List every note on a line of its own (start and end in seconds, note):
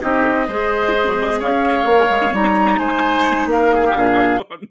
0.00 0.48 C4
0.00 0.47 D#4
0.00 0.47 G4
0.00 1.40 D#5
0.47 1.41 G#3
0.47 1.85 G#4
0.47 1.39 C5
1.39 1.85 C#4
1.39 2.78 C#5
1.39 2.34 F5
1.85 2.08 A#3
1.85 2.32 A#4
2.09 2.32 G#3
2.32 2.78 G3
2.32 3.94 D#4
2.32 2.78 A#5
2.78 3.46 G#3
2.78 3.48 C5
2.78 3.48 G#5
3.46 3.92 A#3
3.46 3.75 A#4
3.46 4.40 F5
3.75 3.85 G#4
3.85 3.97 G4
3.94 4.40 A#2
3.94 4.40 D4
3.94 4.40 G#4